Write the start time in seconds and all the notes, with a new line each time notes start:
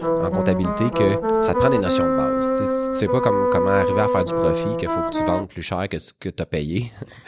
0.00 E3
0.30 F#3
0.63 G#3
0.91 E3
1.21 A3
1.52 B3
1.83 C4
3.05 B3
4.25 E3
4.85 E4
5.12 D#4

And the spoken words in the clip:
en comptabilité que ça te prend des notions de base. Tu sais, si tu sais pas comme, comment arriver à faire du profit, qu'il faut que tu vendes plus cher que ce que t'as payé,